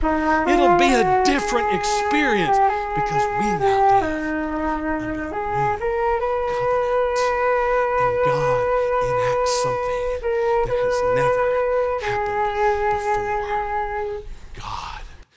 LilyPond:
\new Staff \with { instrumentName = "flute" } { \time 4/4 \tempo 4 = 135 dis'4 f'4 fis'4 gis'4~ | gis'4. g'8 gis'2 | g'4 dis'2. | gis'4 ais'4 b'2~ |
b'1~ | b'2. ais'4 | b'2. gis'4~ | gis'1 | }